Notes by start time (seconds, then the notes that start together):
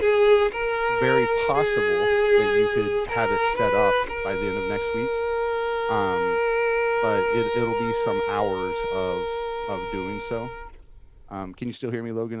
0.00 G#4
0.52 A#4
1.53 G#4
3.08 A#4
3.55 B4
4.08 A#4